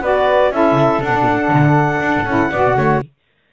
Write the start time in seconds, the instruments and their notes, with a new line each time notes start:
0.00 double bass B3, saxophone F#4, flute B4, clarinet D5
0.50 double bass C#4, saxophone E4, flute A4, clarinet E5
1.00 double bass D4, saxophone D4, clarinet F#5
1.48 double bass D3
2.00 double bass D4
2.24 double bass C#4, saxophone E4
2.50 double bass B3, saxophone F#4, flute D5
2.76 double bass A3, flute C#5